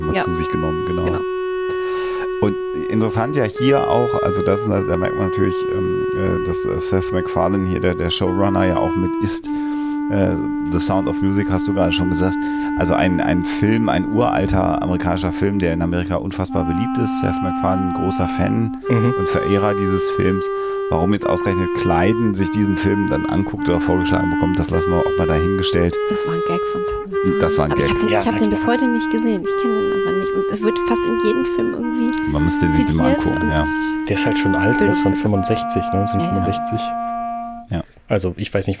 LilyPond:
\new Staff \with { instrumentName = "clarinet" } { \time 4/4 \tempo 4 = 51 fis'2. gis'4 | fis'2. e'4 | d'1~ | d'2 c'2 |
g'2 f'4 dis'4 | d'4 g'4 gis'4 g'8 f'8 | dis'4 g'4 f'4 dis'8 d'8 | dis'4 d'4 ais2 | }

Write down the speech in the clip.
mal Ja. zu sich genommen, genau. Genau. Und interessant ja hier auch, also das ist, da merkt man natürlich, ähm, äh, dass äh, Seth MacFarlane hier, der, der Showrunner, ja auch mit ist. Äh, The Sound of Music hast du gerade schon gesagt. Also ein, ein Film, ein uralter amerikanischer Film, der in Amerika unfassbar beliebt ist. Seth MacFarlane, großer Fan Mhm. und Verehrer dieses Films. Warum jetzt ausgerechnet Kleiden sich diesen Film dann anguckt oder vorgeschlagen bekommt, das lassen wir auch mal dahingestellt. Das war ein Gag von Seth MacFarlane. Das war ein Aber Ich Gag. habe den, Ja, ich hab den bis heute nicht gesehen. Ich kenne den einfach nicht. Und es wird fast in jedem Film irgendwie Man müsste sich den mal zitiert. angucken, ja. ich, Der ist halt schon alt, der ist von Bildungslücke. 65, 1965. Ja. Also ich weiß nicht,